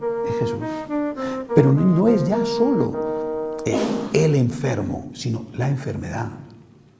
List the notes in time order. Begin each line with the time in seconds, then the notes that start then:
0.00 A#3
0.59 D#4
0.87 D4
1.15 C4
1.48 A#3
1.73 G#3
2.04 F3
2.30 A#3
2.92 D#3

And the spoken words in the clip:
es Jesús. Pero no es ya solo eh, el enfermo, sino la enfermedad.